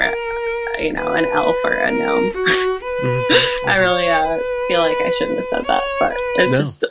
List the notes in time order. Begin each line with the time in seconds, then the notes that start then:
0.00 A#4
0.95 B4
1.86 A#4
2.34 F#4
2.81 B4
3.78 C#5
4.23 B4
5.63 C#5
6.09 B4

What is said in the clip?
a, you know, an elf or a gnome. Mm-hmm. I really uh, feel like I shouldn't have said that, but it's no. just